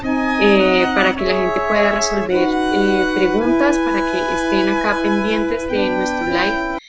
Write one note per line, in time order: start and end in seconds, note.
0.00 1.15 C4
0.00 1.13 D#4
0.00 1.14 D#5
0.00 0.59 G#5
0.59 1.16 F#5
1.14 2.28 C#4
1.14 2.28 G#4
1.14 2.28 C#5
1.14 2.29 E5
2.28 3.42 D#4
2.28 3.41 F#4
2.28 6.79 B4
2.28 3.40 F#5
3.40 5.67 E4
3.40 5.69 E4
3.40 5.67 G#5
5.69 6.25 B3
5.69 6.25 D4
5.69 6.79 G5
6.25 6.79 C#4
6.25 6.79 E4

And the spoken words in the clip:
eh, para que la gente pueda resolver eh, preguntas, para que estén acá pendientes de nuestro live.